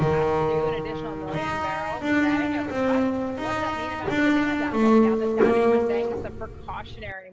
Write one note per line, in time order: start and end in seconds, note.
0.00 1.34 D#3
1.34 2.01 D#4
2.01 2.69 D4
2.70 3.37 C4
3.37 4.05 D#4
4.09 4.72 D4
4.72 5.40 A3
5.43 6.11 A#3